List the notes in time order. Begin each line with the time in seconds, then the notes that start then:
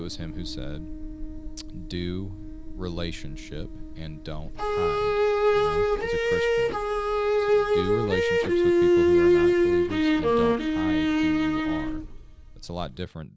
0.00 D#4
4.59 G#4
6.01 A#4
6.72 G#4
8.11 A#4
8.47 F4
9.90 D#4
10.23 A#3
10.59 D#4